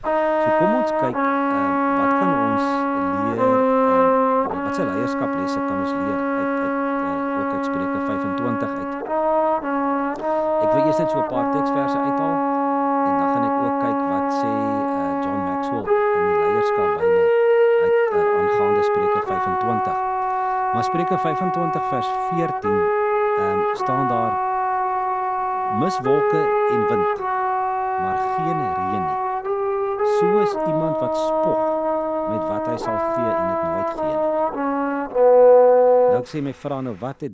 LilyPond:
\new Staff \with { instrumentName = "trombone" } { \time 4/4 \tempo 4 = 53 dis'4 cis'2 c'4 | cis'1 | dis'8 cis'8 dis'4 cis'2~ | cis'2 gis'4 ais'4 |
gis'4 fis'2. | gis'4 fis'2 gis'4 | fis'2 g'8 gis'8 dis'4~ | dis'4 e'4 dis'8 cis'8 b4 | }